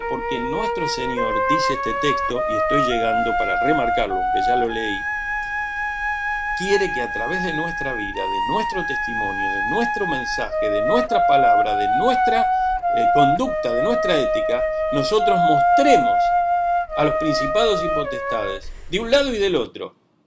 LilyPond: \new Staff \with { instrumentName = "flute" } { \time 4/4 \tempo 4 = 103 ais'2 c''4 cis''4 | dis''4 f''2 fis''4 | gis''1~ | gis''2 ais''4 gis''4~ |
gis''2 dis''4 f''4 | fis''2 f''4 dis''4~ | dis''2 f''2~ | f''4 dis''2 cis''4 | }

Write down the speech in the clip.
porque nuestro Señor dice este texto, y estoy llegando para remarcarlo, aunque ya lo leí, quiere que a través de nuestra vida, de nuestro testimonio, de nuestro mensaje, de nuestra palabra, de nuestra eh, conducta, de nuestra ética, nosotros mostremos a los principados y potestades, de un lado y del otro,